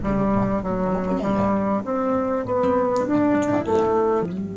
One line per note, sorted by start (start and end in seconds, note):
0.03 0.62 G3
0.62 1.21 F#3
1.21 1.83 G3
1.85 2.45 C4
2.45 3.06 B3
3.06 3.65 D4
3.65 4.26 A3